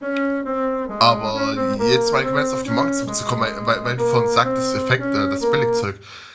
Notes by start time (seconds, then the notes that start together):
0.01 C#4
0.44 C4
0.88 G#3
1.34 C#4
1.55 C4
1.78 A#3
2.22 C4
2.65 C#4
3.06 G#3
3.97 A#3
4.42 C4
4.97 C#4
5.40 A#3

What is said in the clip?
aber jetzt mal ganz auf die Morgen zurückzukommen, weil, weil du vorhin sagtest, Effekt, äh, das Billigzeug.